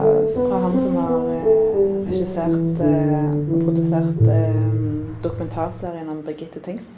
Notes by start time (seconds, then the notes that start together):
0.00 A3
0.35 B3
0.72 C4
1.06 B3
1.43 A3
1.73 G3
2.09 F#3
2.42 E3
2.79 D3
3.47 E3
4.18 A2